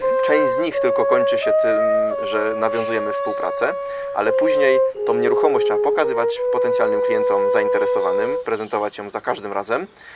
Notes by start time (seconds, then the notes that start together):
0.00 C5
0.71 C#5
1.41 D#5
2.10 C#5
4.23 C5
4.95 G#4
6.00 A#4
6.35 B4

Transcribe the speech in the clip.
Część z nich tylko kończy się tym, że nawiązujemy współpracę, ale później tą nieruchomość trzeba pokazywać potencjalnym klientom zainteresowanym, prezentować ją za każdym razem.